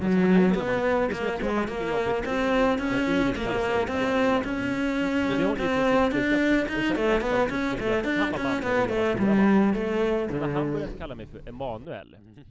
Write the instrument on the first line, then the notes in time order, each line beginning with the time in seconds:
cello
0.00 F#3
0.54 B3
1.11 A#3
1.41 G#3
1.67 A#3
2.25 C4
2.78 C#4
3.35 A#3
3.87 C4
4.44 C#4
5.58 C4
6.11 D4
6.68 D#4
6.95 A3
7.20 B3
7.49 C#4
7.79 A3
8.04 D4
8.36 C#4
8.62 B3
8.89 A3
9.18 G3
9.73 A3
10.29 D3